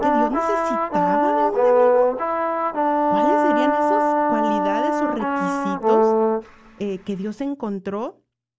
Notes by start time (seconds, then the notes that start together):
0.00 D4
0.34 E4
0.91 D4
1.54 B3
2.19 E4
2.74 D4
5.20 C#4
5.80 A3